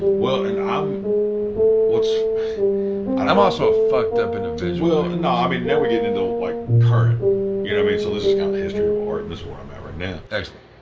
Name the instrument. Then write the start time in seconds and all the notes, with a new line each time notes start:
tuba
0.00 G3
1.02 G#3
1.55 A3
2.56 G3
3.06 C4
3.31 A#3
3.60 A3
4.10 A#3
4.60 F3
5.65 A#3
6.67 A#2
7.20 G3
7.68 G#3
8.22 G3
8.72 G#3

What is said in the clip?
well, and I'm what's I know. also a fucked up individual. well, no, I mean now we're getting into like current. You know what I mean? So this is kind of history of art, and this is where I'm at right now. excellent.